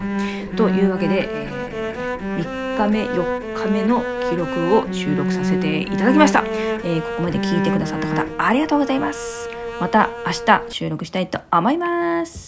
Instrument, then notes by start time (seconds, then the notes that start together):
cello
0.00 G3
0.51 F#3
0.96 G3
1.23 A3
1.48 B3
1.71 A3
1.94 B3
2.20 G3
2.43 C4
2.93 B3
3.41 A3
3.90 B3
4.39 C4
4.85 F#3
5.86 G3
6.34 A3
6.80 A#3
7.32 G3
7.80 D#3
8.27 A#3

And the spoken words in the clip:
というわけで、えー、3日目4日目の記録を収録させていただきました、えー、ここまで聞いてくださった方ありがとうございます。また明日収録したいと思います。